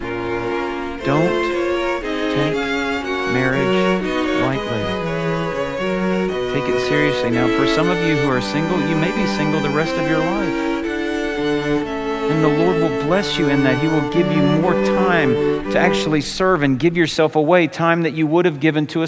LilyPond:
<<
  \new Staff \with { instrumentName = "violin" } { \time 4/4 \tempo 4 = 119 ais'2 c''4 cis''4 | dis''4 f''4 fis''4 cis''4 | dis''8 cis''8 dis''4 cis''2~ | cis''8 dis''2 e''4 fis''8~ |
fis''8 g''2.~ g''8~ | g''4. fis''2 e''8~ | e''2 fis''2 | d''4 b'4 a'4 b'4 | }
  \new Staff \with { instrumentName = "violin" } { \time 4/4 f'2 c''4. ais'8 | gis'2 fis'4 ais'4 | fis'4 b'2~ b'8 ais'8~ | ais'8 b'2 a'4.~ |
a'8 b'2. c''8~ | c''8 ais'4 a'2~ a'8~ | a'1~ | a'4 g'4. fis'8 g'4 | }
  \new Staff \with { instrumentName = "viola" } { \time 4/4 cis'2 f'2 | dis'4 cis'2 fis'4 | dis'4 gis'2~ gis'8 fis'8~ | fis'2~ fis'8 e'4 d'8~ |
d'2.~ d'8 e'8~ | e'2~ e'8 d'4 cis'8~ | cis'2 d'2~ | d'1 | }
  \new Staff \with { instrumentName = "cello" } { \time 4/4 ais,4 ais4 a4 ais4 | c'4 cis'4 ais4 fis4 | b8 ais8 gis8 fis8 e4 cis8 fis8~ | fis8 b,4 b4 cis'4 d'8~ |
d'8 g2. c'8~ | c'8 cis'4 d'4 d4 a8~ | a2 d2 | fis4 g4 d4 g4 | }
>>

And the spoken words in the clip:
don't take marriage lightly. Take it seriously. Now, for some of you who are single, you may be single the rest of your life. And the Lord will bless you in that. He will give you more time to actually serve and give yourself away, time that you would have given to a